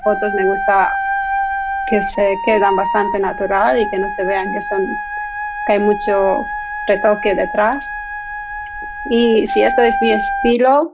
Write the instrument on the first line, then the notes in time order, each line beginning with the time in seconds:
flute
0.00 G5
2.12 A#5
3.19 G#5
9.46 G5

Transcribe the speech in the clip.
fotos me gusta que se quedan bastante natural y que no se vean que son, que hay mucho retoque detrás. Y sí, esto es mi estilo,